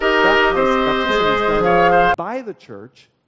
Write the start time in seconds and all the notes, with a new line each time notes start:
0.00 D#4 G4 A#4 D#5
0.54 C4 C5
1.08 G#3 G#4
1.59 F3 C#5 F5
1.91 C5